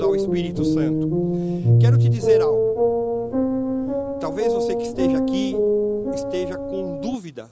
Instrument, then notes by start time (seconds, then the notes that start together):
tuba
0.00 G3
0.27 F3
0.56 D#3
1.10 F3
1.63 A#2
2.22 A3
2.76 A#3
3.32 C4
3.87 C#4
4.39 A#3
4.97 C4
5.51 G#3
6.04 C#4